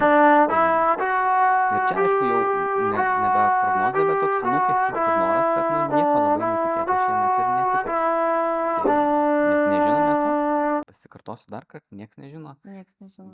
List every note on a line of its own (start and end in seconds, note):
0.00 0.49 D4
0.49 0.98 E4
0.99 1.96 F#4
1.96 2.94 G4
2.96 3.93 F#4
3.93 4.43 G4
4.44 4.93 F#4
4.94 5.90 E4
5.90 6.39 D4
6.39 6.87 E4
6.87 7.85 F#4
7.86 8.84 E4
8.87 10.83 D4